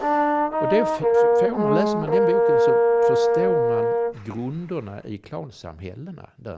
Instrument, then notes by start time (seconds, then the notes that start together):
trombone
0.00 D4
0.51 D#4
1.00 A#3
1.55 G#3
2.08 A#3